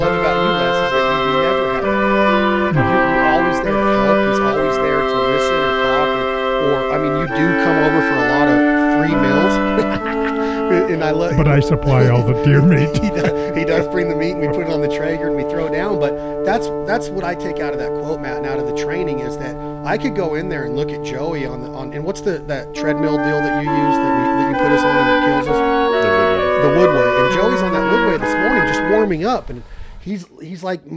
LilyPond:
<<
  \new Staff \with { instrumentName = "flute" } { \time 4/4 \tempo 4 = 66 f''4 e''4 d''4 c''4 | d''4 e''2. | g''4 fis''4 e''2 | fis''1~ |
fis''1~ | fis''1~ | fis''4. g''8 a''4 g''4 | fis''8 e''8 d''4 cis''4 b'4 | }
  \new Staff \with { instrumentName = "oboe" } { \time 4/4 c''2 b'4 g'4 | b'4 c''2. | a'2 b'4 a'4~ | a'1~ |
a'1~ | a'1~ | a'2. b'4 | cis''4. b'4 ais'8 gis'4 | }
  \new Staff \with { instrumentName = "clarinet" } { \time 4/4 a'4 g'4. f'8 e'4 | g'1 | e'4 d'2 cis'4 | d'1~ |
d'1~ | d'1~ | d'2 e'4 d'4 | cis'8 fis'2 e'8 dis'4 | }
  \new Staff \with { instrumentName = "bassoon" } { \time 4/4 f4 c'4 g4 c4 | g4 c'2. | cis'4 d'4 g4 a4 | d1~ |
d1~ | d1~ | d4 d'4 cis'4 b4 | ais4 b4 fis4 gis4 | }
>>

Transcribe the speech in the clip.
love about you, Les, is that you've never had that attitude. No, you you always there to help. He's always there to listen or talk or or I mean, you do come over for a lot of free meals, and I love. But I supply all the deer meat. he does. He does bring the meat, and we put it on the Traeger and we throw down. But that's that's what I take out of that quote, Matt, and out of the training is that I could go in there and look at Joey on the on and what's the that treadmill deal that you use that we that you put us on and it kills us The Woodway. the Woodway. And Joey's on that Woodway this morning, just warming up, and he's he's like